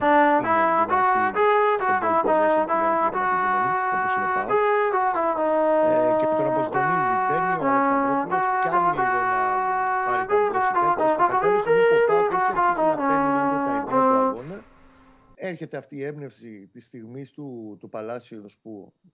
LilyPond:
\new Staff \with { instrumentName = "trombone" } { \time 4/4 \tempo 4 = 134 d'4 e'4 fis'4 gis'4 | fis'8 e'8 dis'4 e'4 fis'4~ | fis'2 gis'4 fis'8 e'8 | dis'2. fis'4~ |
fis'4 cis'4. fis'4 f'8 | fis'2. gis'8 fis'8 | f'8 dis'8 f'16 fis'16 gis'8 ais'4 gis'8 fis'8 | f'8 dis'8 cis'2 c'4 | }